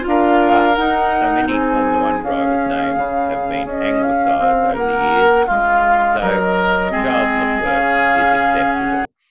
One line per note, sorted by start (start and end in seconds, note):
0.00 0.72 F4
0.00 0.75 F5
0.06 0.77 D4
0.06 1.48 A#4
0.75 1.46 D#4
0.75 2.22 D#4
0.75 1.47 F#5
1.46 2.19 C4
1.46 4.73 G#4
1.46 2.23 G#5
2.22 6.89 C#4
2.22 2.95 C#4
2.22 3.68 F5
2.96 3.64 C#3
3.64 4.37 C#4
3.64 4.02 D#5
4.02 4.75 F5
4.39 4.75 C4
4.73 5.47 A#3
4.73 5.45 A#4
4.73 5.46 F#5
5.46 6.22 G#3
5.46 6.18 F4
5.46 6.19 F5
6.20 6.94 F#3
6.20 6.91 A#4
6.20 7.64 D#5
6.89 7.61 G#3
6.89 7.62 C4
6.89 9.05 G#4
7.61 9.05 C#3
7.61 9.05 C#4
7.61 8.72 F5
8.72 9.05 F#5